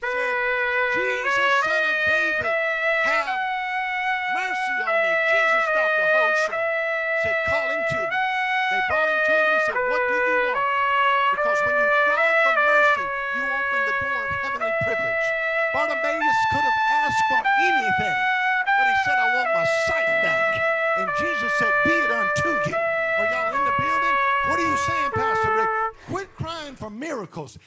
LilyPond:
\new Staff \with { instrumentName = "trumpet" } { \time 4/4 \tempo 4 = 74 b'4. cis''8 dis''4 e''4 | fis''2 e''4 dis''4 | e''2 fis''4 dis''4 | b'4 cis''4 d''4 e''8 d''8 |
cis''2 e''2 | a''4. g''8 fis''4 g''8 fis''8 | e''2 d''2 | e''4 cis''2 a'4 | }